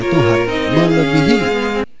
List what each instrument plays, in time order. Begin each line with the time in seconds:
0.00 cello A#3, viola F4, violin A#4 C#5
0.45 cello C4, viola D#4, violin D#5
0.70 violin G#4
0.89 viola C#4, cello C#4, violin F5
1.38 cello G#3, viola C4
1.50 viola B3
1.74 viola C4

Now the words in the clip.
Tuhan melebihi